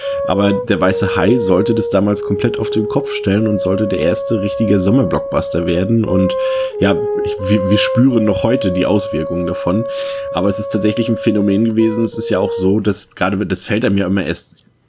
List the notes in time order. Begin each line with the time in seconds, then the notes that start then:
0.00 C#5
0.32 B4
0.66 A#4
2.03 G#4
3.33 C#5
6.03 C5
6.70 G#4
7.37 C5
8.07 C#5
11.77 B4
12.12 A#4